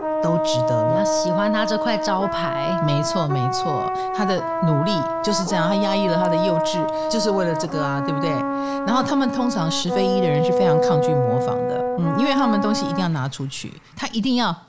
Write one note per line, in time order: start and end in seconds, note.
0.00 2.18 D#4
2.20 3.29 E4
3.29 4.37 F#4
4.37 5.46 E4
5.49 7.67 D#4
7.67 9.84 C#4
9.84 12.00 B3
12.00 13.10 C#4